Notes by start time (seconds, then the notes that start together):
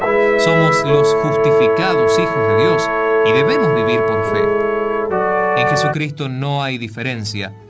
0.00 G#3 E4 B4 E5
0.85 A3 A4 C#5
4.25 G#3
5.09 F#3 F#4 D5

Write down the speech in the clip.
Somos los justificados hijos de Dios y debemos vivir por fe. En Jesucristo no hay diferencia,